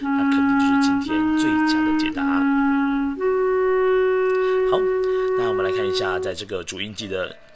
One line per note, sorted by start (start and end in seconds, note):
0.00 1.05 C#4
1.05 2.11 D#4
2.13 3.16 C#4
3.16 6.32 F#4